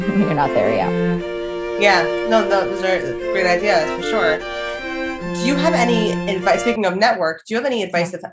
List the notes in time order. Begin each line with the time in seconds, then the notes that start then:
0.00 C4 D#4 G4 C5
0.18 A#3 D4
0.40 A3 C4 F4
0.62 G4
0.79 F3 F4 A4
1.18 A#3 A#4 D5
3.19 A3 C5
3.58 A#3 A#4 D5
3.78 C4 E5
3.99 D4 A4 F5
4.18 C4
4.39 A#3 D5 G5
4.78 C4 E4 C5
5.19 F3 F4 A5
6.37 A#3 D5 F5